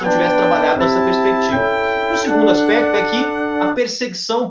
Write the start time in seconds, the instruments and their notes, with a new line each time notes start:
0.00 tuba B3, trombone D4, horn B4, trumpet G5
0.75 tuba C4, trombone E4, horn G4, trumpet A5
1.51 tuba C#4, horn A4, trumpet G5
2.26 tuba D4, trombone D4, trumpet F#5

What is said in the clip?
não tivesse trabalhado nessa perspectiva. E o segundo aspecto é que a perseguição